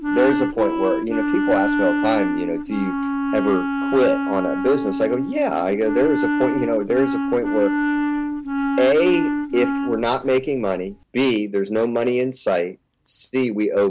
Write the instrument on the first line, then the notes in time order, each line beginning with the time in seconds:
clarinet
0.00 D4
0.54 E4
1.07 D4
2.66 C#4
5.81 D4
6.86 C#4
7.39 D4
8.42 C#4
8.94 D4
9.47 C#4